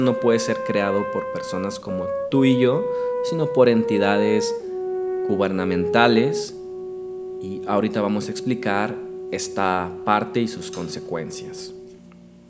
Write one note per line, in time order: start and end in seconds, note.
0.00 1.84 C5
1.84 2.30 C#5
2.31 3.69 B4
3.69 4.59 A#4
4.59 5.52 F#4
5.54 6.46 G#4
6.46 12.00 F#4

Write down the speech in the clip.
no puede ser creado por personas como tú y yo, sino por entidades gubernamentales y ahorita vamos a explicar esta parte y sus consecuencias.